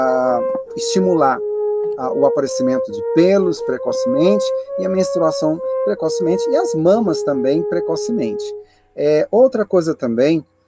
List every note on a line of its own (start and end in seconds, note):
0.00 0.21 A#4
0.21 0.66 C5
0.66 1.32 A#4
1.32 1.99 G#4
1.99 2.44 A#4
2.45 2.89 C5
2.89 3.33 A#4
3.33 3.55 G#4
3.57 3.77 A#4
3.77 4.65 C5
4.65 5.54 C#5
5.55 5.96 C5
5.96 6.85 A#4
6.88 8.65 G#4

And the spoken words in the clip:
estimular o aparecimento de pelos precocemente e a menstruação precocemente e as mamas também precocemente. É, outra coisa também,